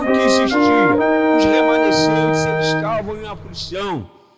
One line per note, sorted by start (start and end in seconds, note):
0.00 0.52 G4
0.00 0.50 C5
0.00 0.47 D#5
0.06 0.51 C4
0.49 0.98 D4
0.49 0.97 F4
0.49 2.87 A#4
0.49 0.97 F5
0.97 2.86 D#4
0.97 1.93 D#4
0.97 2.88 G5
1.93 2.88 D#3